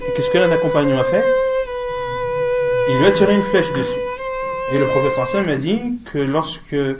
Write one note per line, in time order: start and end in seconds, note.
0.00 0.82 B4
0.82 1.66 C5
1.66 4.17 B4
4.17 5.44 C5